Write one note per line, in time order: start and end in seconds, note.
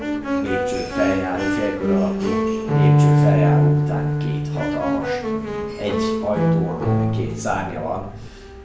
0.00 0.22 D4
0.23 0.45 C#4
0.46 0.89 B3
0.89 1.34 C#4
1.37 1.79 D4
1.79 2.23 G3
2.25 2.68 A3
2.68 4.57 D3
4.58 4.80 D4
4.80 5.01 C#4
5.01 5.22 B3
5.22 5.44 A3
5.44 5.89 G#3
5.91 6.35 A3
6.35 6.79 E3
6.84 7.28 A2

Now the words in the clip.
lépcső feljáró, félkör alakú lépcső feljáró után két hatalmas egy ajtó, amelynek két szárnya van,